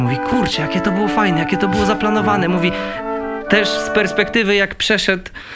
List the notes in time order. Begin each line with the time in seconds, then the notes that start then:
0.00 B3 D4 B4 G5
0.51 C#4 E4 A4 E5
0.99 D4 F#5
1.47 B3 B4 G5
1.96 A3 F#4 F#5
2.45 G3 B4 E5
2.95 A3 C#4 A4
3.19 G4
3.40 D3 A3 F#4 D5